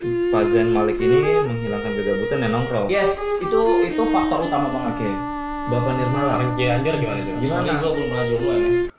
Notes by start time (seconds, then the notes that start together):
0.02 F4
0.99 F#4
1.22 G#4
1.45 A#4
2.92 G4
3.17 G#4
3.41 G4
3.65 F4
3.89 D#4
4.41 D4
7.93 A#4
8.38 F4